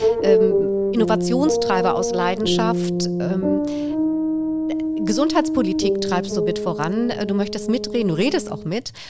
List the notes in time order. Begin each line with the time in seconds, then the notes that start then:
0.00 A#3
0.24 A3
0.49 G3
0.96 F3
1.46 A#3
2.43 F3
3.42 D4
3.89 D#4
5.81 G3
6.28 G#3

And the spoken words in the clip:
ähm, Innovationstreiber aus Leidenschaft, ähm, Gesundheitspolitik treibst du mit voran, du möchtest mitreden, du redest auch mit.